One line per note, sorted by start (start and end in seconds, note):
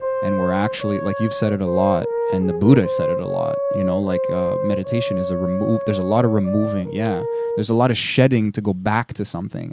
0.00 0.78 C5
0.78 1.59 C#5
1.63 2.01 C5
2.01 2.41 A#4
2.41 2.61 G#4
2.62 2.82 A#4
2.82 3.22 C5
3.22 4.02 C#5
4.02 4.83 C5
4.83 6.44 C#5
6.44 6.84 D5
6.85 7.65 A#4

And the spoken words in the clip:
And we're actually, like you've said it a lot, and the Buddha said it a lot, you know, like uh, meditation is a remove, there's a lot of removing, yeah. There's a lot of shedding to go back to something.